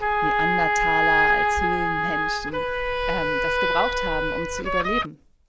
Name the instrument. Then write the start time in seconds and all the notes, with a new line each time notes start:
oboe
0.00 G#4
2.52 B4
4.64 C#5
4.83 D#5